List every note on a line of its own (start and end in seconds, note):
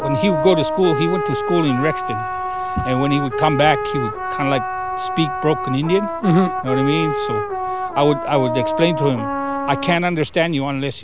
0.00 0.82 D#4
0.82 1.66 G#4
1.67 3.30 F#4
3.30 4.13 G#4
4.14 5.80 F#4
5.86 6.22 E4
6.22 6.64 F#4
6.66 7.49 G#4
7.49 7.91 F#4
7.91 8.30 E4
8.30 9.13 D#4
9.16 9.99 C#4